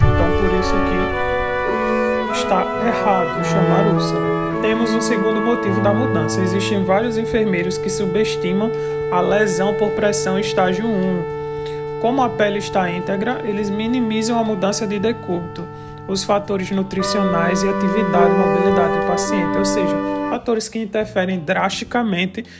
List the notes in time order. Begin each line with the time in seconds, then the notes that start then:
0.00 D4 F#4 A4 D5
0.58 C#4
1.10 B3 B4
1.69 A3
2.25 G#3 B3 E5
2.82 F#3
3.38 E3 E4 A4
3.95 G#4 D5
4.52 A3 A4 C#5
5.65 A2
6.77 D3 D4 F#5
16.98 G3 B4 D5
18.13 G4
19.26 D4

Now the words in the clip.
Então, por isso que está errado chamar úlcera. Temos um segundo motivo da mudança. Existem vários enfermeiros que subestimam a lesão por pressão estágio 1. Como a pele está íntegra, eles minimizam a mudança de decúbito, os fatores nutricionais e atividade e mobilidade do paciente, ou seja, fatores que interferem drasticamente